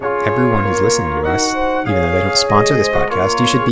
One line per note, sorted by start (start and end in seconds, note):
0.00 0.62 C#4
0.00 1.25 F4
0.00 0.60 G#4
0.00 1.24 C#5
0.62 1.23 A#3
0.62 1.53 A#4
1.24 1.86 D#4
1.24 1.86 F#4
1.24 1.85 F#5
1.53 1.84 C5
1.85 2.47 C#4
1.85 2.93 G#4
1.85 2.78 C#5
1.85 2.47 F5
2.48 3.10 G#3
2.48 3.10 D#5
2.79 3.09 C5
2.93 3.08 F#4
3.09 3.69 A#3
3.09 3.69 F4
3.09 3.55 A#4
3.09 3.69 C#5
3.58 3.69 G#4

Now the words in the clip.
everyone who's listening to us, even though they don't sponsor this podcast, you should be